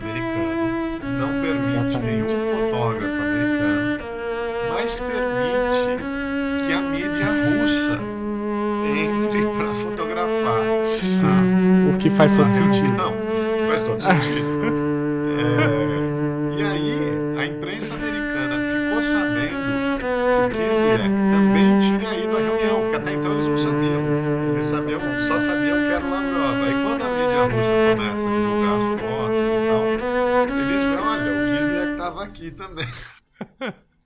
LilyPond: \new Staff \with { instrumentName = "cello" } { \time 4/4 \tempo 4 = 60 e'4 cis'4 a4 d'4 | ais4 b4 cis'4 d'4 | gis2 a4 fis4 | g4 a4 d2~ |
d2 d'4. cis'8 | b8 a8 g4 a4 d4~ | d4 d'4 cis'4 b8 a8 | gis4 a4 b8 cis'8 d'4 | }